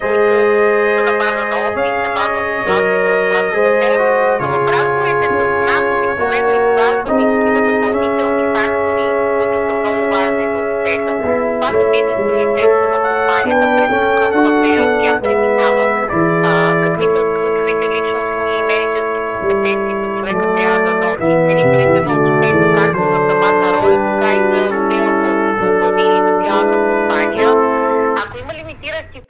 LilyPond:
<<
  \new Staff \with { instrumentName = "trumpet" } { \time 4/4 \tempo 4 = 68 dis''2 f''8 dis''4.~ | dis''4 cis''2. | dis''4 e''2.~ | e''2~ e''8. fis''8 g''8.~ |
g''16 fis''4 e''4 d''4 cis''8.~ | cis''2. d''4 | e''4 d''4 c''4 b'4 | a'2 b'4 a'4 | }
  \new Staff \with { instrumentName = "horn" } { \time 4/4 c''2 cis''2 | c''4 gis'2 ais'4 | gis'1~ | gis'4~ gis'16 cis''2 b'8 a'16~ |
a'4~ a'16 b'4 gis'4 a'8.~ | a'1~ | a'8 g'8 fis'8 gis'8 a'4 g'8 fis'8 | e'4 a'4 e'2 | }
  \new Staff \with { instrumentName = "trombone" } { \time 4/4 gis'2. ais'4 | gis'8 fis'8 f'2 fis'4 | dis'4 cis'2.~ | cis'8. e'4. a'4 d'8 cis'16~ |
cis'16 fis'8 d'8 b4 e'4.~ e'16~ | e'2. a4 | b4 a4 d'2 | cis'4 d'2 c'4 | }
  \new Staff \with { instrumentName = "tuba" } { \time 4/4 gis2 cis'4 fis4 | gis4 cis4 cis'4 ais4 | c'4 cis'2.~ | cis'8. b8 a8 gis8 a4 b8 cis'16~ |
cis'16 d'8 b8 gis4 e4 a8.~ | a2 g4 fis4 | e8 c16 e16 d8 e8 fis4 g4~ | g4 fis4 gis4 a4 | }
>>